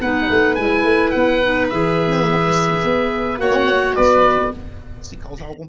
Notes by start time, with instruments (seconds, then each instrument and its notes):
0.00 tuba B3, clarinet D#4, violin B4, oboe F#5
0.29 tuba A3
0.55 tuba G#3, clarinet E4, oboe G#5
0.83 tuba A3
1.10 tuba B3, oboe F#5
1.42 clarinet D#4
1.69 tuba E3, clarinet G#4, oboe E5
2.84 tuba B3
3.37 tuba A#3, clarinet F#4, violin C#5, oboe F#5
3.95 tuba B3, violin B4, oboe D5